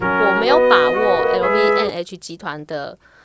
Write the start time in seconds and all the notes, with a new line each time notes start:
0.00 F#3 C#4 F#4 A#4
0.45 B3 D#5
0.93 F#4 B4
1.19 A#3
1.41 G#3 G#4 E5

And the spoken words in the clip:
我没有把握 LVNH 集团的